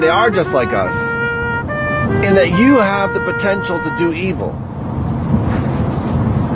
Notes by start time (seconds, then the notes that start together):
0.00 F4
0.31 G#4
0.44 F#4
0.84 A#4
1.68 D5
2.08 G4
2.51 C5
2.92 A#4